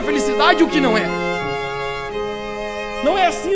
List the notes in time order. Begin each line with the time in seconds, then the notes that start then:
0.00 G#3 G#4 C5 D#5
0.68 F3 C#5 F5
1.07 C5
1.39 C#3 C#5
2.09 G#3 C5 D#5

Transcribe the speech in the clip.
a felicidade e o que não é. Não é assim